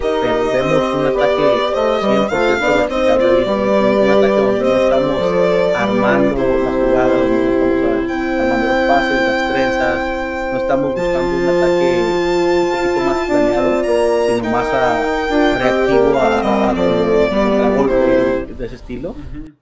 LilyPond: <<
  \new Staff \with { instrumentName = "violin" } { \time 4/4 \tempo 4 = 104 dis''2 d''4 dis''4 | f''4 dis''8 d''2~ d''8 | dis''8 d''2~ d''8 c''4~ | c''2 g''2~ |
g''2. a''4~ | a''1 | ais''4 g''2. | f''8 dis''8 d''2 c''4 | }
  \new Staff \with { instrumentName = "horn" } { \time 4/4 ais'4 c''4 d''4 c''8 b'8 | c''8 d''8 c''4 b'2 | c''2 b'4 g'4~ | g'2 c''2~ |
c''1~ | c''2. d''4~ | d''4 ais'2 dis''8 d''8 | c''8 ais'8 a'4 g'2 | }
  \new Staff \with { instrumentName = "viola" } { \time 4/4 g'1 | f'8 d'8 dis'8 f'8 g'2~ | g'4 a'4 g'8 f'8 e'4~ | e'1~ |
e'2. f'4~ | f'1~ | f'4 dis'4. f'8 g'4 | c'2 b4 e'4 | }
  \new Staff \with { instrumentName = "bassoon" } { \time 4/4 dis'4 c'4 b4 a8 g8 | a8 b8 c'4 g2 | c'4 f4 g4 c4~ | c2 c'2~ |
c'2. f4~ | f2 f'8 e'8 d'8 c'8 | ais4 dis'4. d'8 c'8 ais8 | a8 g8 f4 g4 c4 | }
>>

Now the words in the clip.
pero vemos un ataque 100% vertical, David, un, un, un, ataque donde no estamos armando la jugada, donde no estamos a, armando los pases, las trenzas, no estamos buscando un ataque un poquito más planeado, sino más a, reactivo a, a, a, como al contragolpe de ese estilo. Uh -huh.